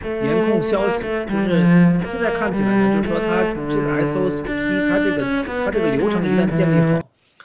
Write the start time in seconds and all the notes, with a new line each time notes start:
0.03 A3
0.75 A#3
1.02 A3
1.29 G3
1.49 F3
2.04 A#3
2.52 G3
3.06 A3
3.55 D3
4.46 D4
5.20 C#4
5.47 B3
5.73 A3
6.01 G#3
6.22 F#3
6.51 E3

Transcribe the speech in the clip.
严控消息，就是现在看起来呢，就是说他这个 SOP，他这个他这个流程一旦建立好，